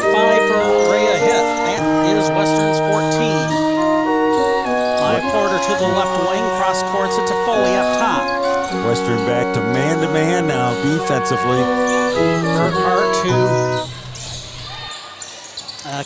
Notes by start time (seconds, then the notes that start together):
0.00 G3 D#4 A#4 D#5
0.60 G#3 C5 F5
1.17 A#3 D4 A#4
1.76 D#3 D#4 G5
3.49 D#4 D#5 A#5
3.76 F4
4.05 F#4 A#4
4.37 C#4
4.64 B3 D#5 G#5
5.21 C#4 F4 C#5
5.79 F#3 F#4 A#5
6.95 A#4
7.50 B3 D#5 G#5
8.10 C#4 F4 C#5
8.43 F#5
8.69 F#3 C#4 A#4
10.97 F#4 C#5
11.55 B3 B4 D5
12.14 E3 G#4 E5
12.42 C#4 A#4 D5
12.57 G#4 E5
12.70 F#3 F#4 A#4 C#5
12.97 E4
13.27 B2 D#4 F#4 B4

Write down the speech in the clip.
five for Rhea Hitt. That is Western's 14. Maya What- Porter to the left wing, cross courts it to Foley up top. Western back to man to man now defensively. Burkhardt to uh,